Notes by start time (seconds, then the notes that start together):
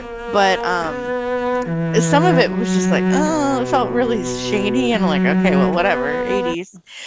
0.00 A#3
0.86 B3
1.65 E3
2.45 F#3
3.27 B2
4.93 F#3
5.74 B3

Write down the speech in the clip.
But um some of it was just like, oh, it felt really shady and I'm like, okay, well, whatever, 80s.